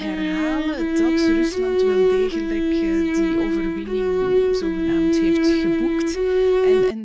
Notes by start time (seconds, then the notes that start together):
0.00 D#4
0.77 E4
1.51 F#4
2.31 E4
3.86 F#4
4.61 E4
6.14 F#4